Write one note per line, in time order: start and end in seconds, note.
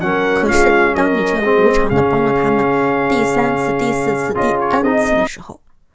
0.00 0.48 F#3
0.00 1.42 C#4
0.00 0.45 A#4
0.00 0.47 F#5
0.45 0.93 G#3
0.45 0.92 F4
0.45 0.94 F5
0.93 1.40 F#3
0.93 1.41 A#4
0.93 1.88 D#5
1.40 1.87 G#3
1.40 1.90 C4
1.40 5.27 G#4
1.89 4.35 C#3
1.89 4.35 C#4
1.89 4.35 F5
4.35 4.82 C#4
4.35 4.81 F4
4.35 4.59 D#5
4.59 4.83 C#5
4.82 5.27 C4
4.82 5.27 D#4
4.82 5.27 D#5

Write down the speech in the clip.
可是，当你这样无偿的帮了他们 第三次、第四次、第 N 次的时候，